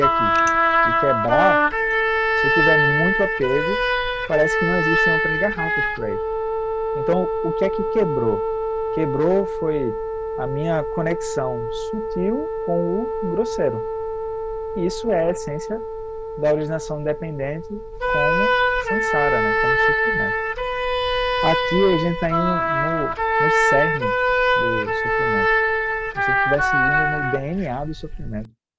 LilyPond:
\new Staff \with { instrumentName = "oboe" } { \time 4/4 \tempo 4 = 70 e'4. d'8 a'2 | b'4 a'4. gis'8 a'4~ | a'1~ | a'1~ |
a'1~ | a'4 b'4 a'2 | b'2 e'4 a'4 | b'4 a'4. g'8 fis'4 | }